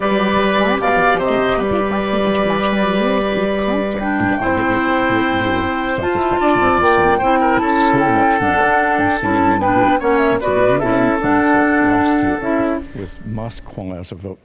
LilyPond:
<<
  \new Staff \with { instrumentName = "flute" } { \time 4/4 \tempo 4 = 150 d''2 f''4 dis''4 | d''1~ | d''2 g''2~ | g''2. a''4~ |
a''4 g''2 a''4 | g''4 fis''4. g''8 a''4 | g''4 fis''8 e''8 d''4 e''4 | fis''2. e''4 | }
  \new Staff \with { instrumentName = "oboe" } { \time 4/4 b'2 d''4 c''4 | b'1~ | b'2. c''4~ | c''1 |
d''2 c''8 ais'8 a'4~ | a'1 | b'4 cis''4 b'4 a'4~ | a'1 | }
  \new Staff \with { instrumentName = "clarinet" } { \time 4/4 g'1~ | g'1~ | g'2 d'4 e'4~ | e'2. f'4~ |
f'2 e'2~ | e'4 d'2 e'4 | d'4 cis'4 fis'4 e'4 | d'2. e'4 | }
  \new Staff \with { instrumentName = "bassoon" } { \time 4/4 g2 b,4 c4 | g1~ | g2. c'4~ | c'2. f'8 e'8 |
d'8 c'8 ais4 c'4 cis'4~ | cis'4 d'2 cis'4 | b4 ais4 b4 cis'4 | d'2. cis'4 | }
>>